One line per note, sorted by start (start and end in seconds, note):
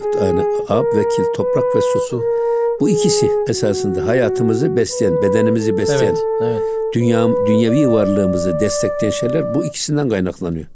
0.00 0.67 G#4
0.70 1.39 A#4
1.39 2.08 B4
2.10 2.78 A#4
2.78 3.48 G#4
3.49 4.88 F#4
4.89 5.58 B4
5.58 6.97 A4
6.99 7.66 B4
7.66 9.75 D5